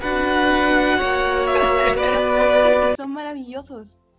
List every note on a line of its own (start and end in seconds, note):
0.00 1.00 D4
0.00 2.95 F#4
0.00 0.97 B4
0.00 1.46 F#5
0.97 1.98 A#3
0.97 1.96 C#5
1.46 1.95 E5
1.96 2.95 B3
1.96 2.94 B4
1.96 2.95 D5